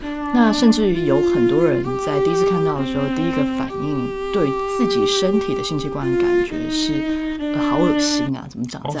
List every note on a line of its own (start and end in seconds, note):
0.02 0.94 D4
0.94 1.84 F4
1.84 2.76 G4
2.76 3.68 C4
3.68 5.99 G4
6.02 6.48 F4
6.50 7.39 D#4
7.39 8.29 D4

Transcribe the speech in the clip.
那甚至于有很多人在第一次看到的时候，第一个反应对自己身体的性器官的感觉是，呃，好恶心啊，怎么长这样？